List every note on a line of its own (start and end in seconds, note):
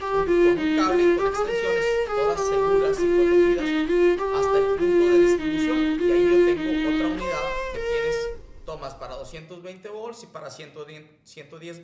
0.00 0.27 G4
0.27 0.56 F4
0.56 0.86 D#4
0.89 1.19 F4
1.19 1.33 G4
1.33 1.47 G#4
1.47 2.07 A#4
2.07 2.35 G#4
2.35 2.95 G4
2.98 3.58 F4
3.58 3.87 D#4
3.87 4.17 F4
4.18 4.78 G4
4.79 5.38 F4
5.38 5.98 D#4
5.98 6.56 F4
6.56 7.16 D#4
7.20 7.75 C5
7.75 8.35 A#4